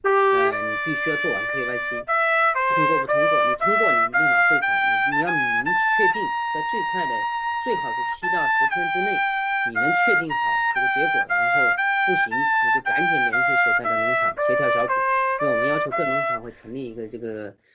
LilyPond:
\new Staff \with { instrumentName = "trumpet" } { \time 4/4 \tempo 4 = 117 g'4 d''2. | e''4 c''4 d''4 e''4 | f''4 g''4 a''16 gis''8. a''4 | ais''1 |
a''4 g''2 f''4 | ais''4 g''4 f''4 g''4 | a''4 g''4 f''4 e''4 | d''4 c''4 d''4 e''4 | }